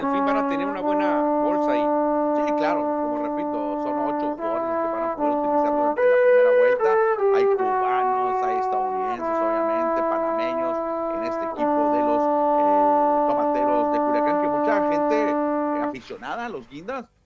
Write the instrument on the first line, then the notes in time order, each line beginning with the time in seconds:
trombone
0.00 C#4
0.78 D4
4.37 E4
5.17 D4
5.96 B4
6.79 A4
7.18 G4
7.58 F#4
9.17 E4
11.56 D4